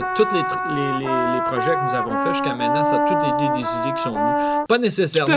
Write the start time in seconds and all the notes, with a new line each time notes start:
0.00 F#4
1.05 E4
1.55 F#4
2.08 C#4
2.58 D4
3.61 E4
4.14 D4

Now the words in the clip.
Tous les, les, les, les projets que nous avons faits jusqu'à maintenant, ça a toutes été des idées qui sont venues. Pas Qui nécessairement...